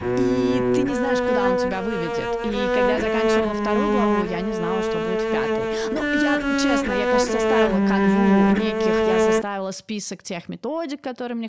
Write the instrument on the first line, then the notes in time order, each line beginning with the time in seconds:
cello
0.00 B2
0.88 B3
1.72 A#3
2.52 B3
3.00 A3
3.43 G#3
4.25 A3
5.99 D4
6.41 C#4
6.87 B3
7.27 A3
7.70 G3
8.58 A3